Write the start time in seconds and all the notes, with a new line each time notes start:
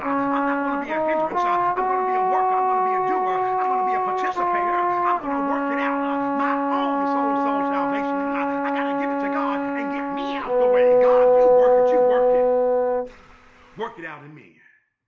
0.00 C#4
0.87 D#4
1.33 F4
1.75 F#4
4.35 F4
5.22 C#4
10.46 B3